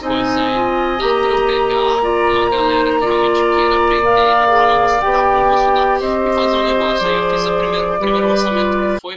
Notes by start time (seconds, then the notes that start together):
0.00 C4 D#4 D#5 G#5
0.54 F4
0.97 A#3 G4 A#5
2.02 F4 D5
2.50 D#4 C5
3.00 F4 D5
4.02 A#4 F5
4.47 G#4
5.00 B3 G4 G5
6.00 C4 C5 D#5
6.99 F3 G#4 D5
7.99 G3 G4 B4
8.49 F4